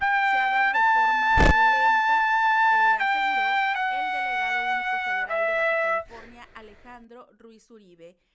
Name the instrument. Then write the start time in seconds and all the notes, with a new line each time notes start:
trumpet
0.00 G5
0.74 A5
2.99 G5
3.75 F#5
5.29 E5